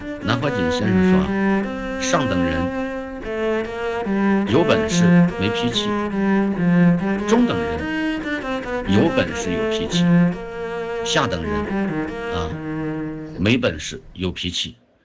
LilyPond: \new Staff \with { instrumentName = "cello" } { \time 4/4 \tempo 4 = 144 d'8 cis'8 b4 fis4 g4 | c'2.~ c'8. a16~ | a8. ais4 g4 a4 f16~ | f8. ais4 gis4 g4 f16~ |
f8. g8 gis8 ais4 dis'4 d'16~ | d'16 c'8 b8 g8 c'8 ais8 a4 f16~ | f8. ais2~ ais8. gis8 | g8 dis8 ais4 dis2 | }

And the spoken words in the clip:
南怀瑾先生说。上等人，有本事没脾气，中等人有本事有脾气，下等人啊没本事有脾气。